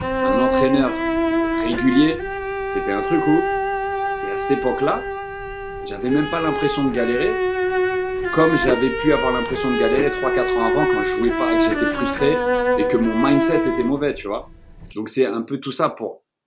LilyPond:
\new Staff \with { instrumentName = "cello" } { \time 4/4 \tempo 4 = 138 c'2 e'2 | f'4 g'2.~ | g'1~ | g'2 gis'2 |
fis'2. f'4 | ais'2 gis'4 fis'4~ | fis'2 e'4 d'8 cis'8 | b2 e'2 | }